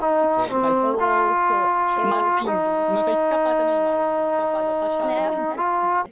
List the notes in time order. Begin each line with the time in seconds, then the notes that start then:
0.00 D#4
0.49 C4
0.99 F4
2.46 D#4
5.56 F4